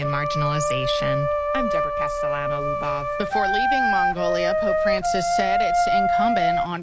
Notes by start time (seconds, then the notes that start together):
0.00 D5
3.30 G5
4.16 D#5
5.01 F5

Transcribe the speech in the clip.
and marginalization. I'm Deborah Castellano Lubov. Before leaving Mongolia, Pope Francis said it's incumbent on